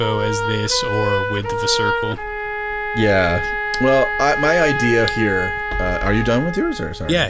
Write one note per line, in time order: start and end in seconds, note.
0.00 0.69 A#4
0.69 1.41 B4
1.43 2.14 A#4
2.16 7.14 G#4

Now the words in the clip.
O as this or Width of a Circle. Yeah. Well, I, my idea here. Uh, are you done with yours, or sorry? Yeah.